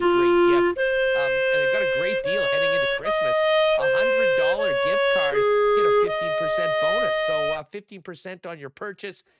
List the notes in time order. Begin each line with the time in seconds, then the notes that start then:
0.00 F4
0.76 C5
2.24 C#5
3.03 D#5
3.79 C5
4.57 C#5
5.32 G#4
6.06 D#5